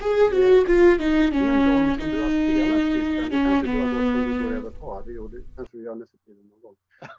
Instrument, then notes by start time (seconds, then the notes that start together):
viola
0.00 G#4
0.31 F#4
0.67 F4
0.99 D#4
1.31 C#4
1.98 D#4
3.30 C#4
3.64 B3